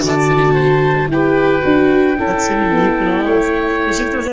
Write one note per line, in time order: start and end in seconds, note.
0.00 1.07 D3
0.00 1.07 F#4
0.00 0.53 D5
0.07 1.10 A5
0.53 1.07 C5
1.07 1.61 E4
1.07 1.61 G4
1.07 2.19 B4
1.07 4.28 G5
1.61 2.18 D4
1.61 2.15 F#4
2.18 2.71 C#4
2.18 4.28 E4
2.18 3.25 A4
2.71 3.24 B3
3.24 4.28 A3
3.24 4.28 C#5